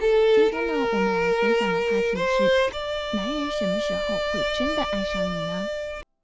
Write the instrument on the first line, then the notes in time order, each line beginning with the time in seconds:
violin
0.00 A4
0.52 A#4
2.15 C5
2.72 D5